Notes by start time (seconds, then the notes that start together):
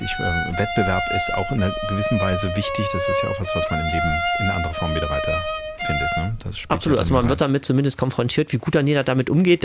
0.00 F#5
0.52 F5
1.57 D#5
2.62 C#5
3.44 D#5
3.69 F5
4.72 D#5
5.78 F5